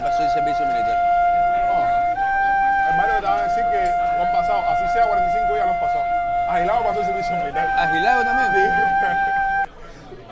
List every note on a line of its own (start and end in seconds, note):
0.00 2.14 F5
2.14 3.21 G5
3.25 7.51 F5
7.51 9.65 G5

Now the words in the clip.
pasó el servicio militar. No. Hay varios que te van a decir que lo han pasado, así sea 45 días lo han pasado. Agilado pasó el servicio militar. ¿Agilado también? Sí.